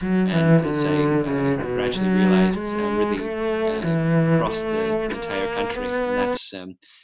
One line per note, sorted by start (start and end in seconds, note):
0.01 0.32 F#3
0.32 0.64 E3
0.64 1.26 D3
1.26 1.58 C#3
1.62 1.94 B2
1.94 2.54 F#3
2.54 3.17 G#3
3.18 3.82 A3
3.83 4.46 E3
4.46 5.09 A3
5.12 5.74 A#3
5.74 6.37 B3